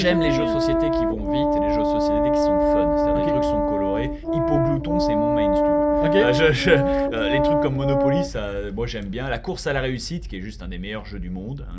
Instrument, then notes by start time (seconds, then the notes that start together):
horn
0.00 E4
1.17 D4
4.23 E4
4.79 D4
6.55 C#4
7.14 D4
7.71 C#4